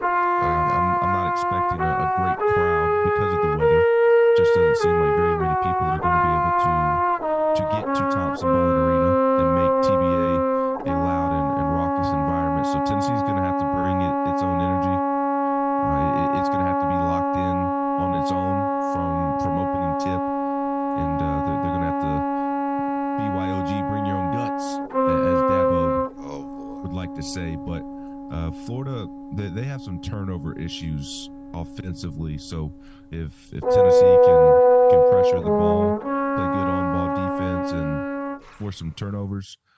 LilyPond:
\new Staff \with { instrumentName = "trombone" } { \time 4/4 \tempo 4 = 50 f'4. fis'8 gis'4 ais'4 | gis'8 fis'8 f'4 dis'8 cis'8 c'4~ | c'4 cis'2.~ | cis'1~ |
cis'1~ | cis'8. c'4 cis'2~ cis'16~ | cis'1 | b4. gis8 cis'2 | }